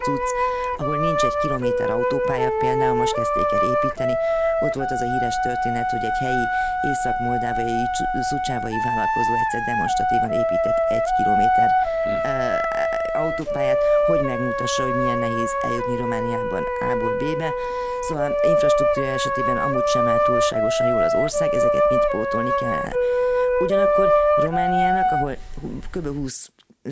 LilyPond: \new Staff \with { instrumentName = "flute" } { \time 4/4 \tempo 4 = 76 b'4 d''4 b'4 a'4 | d''4 e''4 fis''2~ | fis''2. a''4 | gis''8 fis''8 e''4 fis''4 e''4~ |
e''4 d''4 cis''2 | b'2. d''4 | cis''4 d''4 e''4 d''4 | cis''4 b'4 d''4 fis''4 | }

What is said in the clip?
cucc, ahol nincs egy kilométer autópálya, például most kezdték el építeni. Ott volt az a híres történet, hogy egy helyi észak-moldávai, szucsávai vállalkozó egyszer demonstratívan épített egy kilométer hm autópályát, hogy megmutassa, hogy milyen nehéz eljutni Romániában A-ból B-be. Szóval infrastruktúra esetében amúgy sem áll túlságosan jól az ország, ezeket mind pótolni kell. Ugyanakkor Romániának, ahol kb. 20